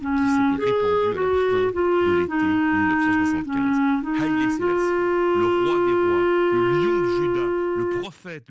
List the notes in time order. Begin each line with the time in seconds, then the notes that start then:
0.00 C#4
0.58 G#4
1.14 F#4
1.73 F4
2.27 D#4
3.44 C#4
4.02 D#4
4.58 F4